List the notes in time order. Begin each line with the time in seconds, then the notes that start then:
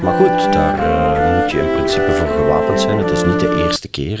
0.00 F3 D4 B4 G5
0.40 G3
0.77 A3 C4 A4 F5
1.14 B3 D4
1.50 C4 E4 G4 E5
1.91 B3 D4
2.23 A3 C4 A4
2.64 G3
3.00 F3 D4 D5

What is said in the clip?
Maar goed, daar moet je in principe voor gewapend zijn. Het is niet de eerste keer.